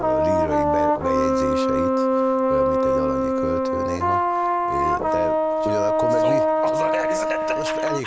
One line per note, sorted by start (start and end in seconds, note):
0.00 0.49 D#4
0.49 0.99 D4
1.01 4.00 C4
4.00 5.00 F4
5.01 8.00 D#4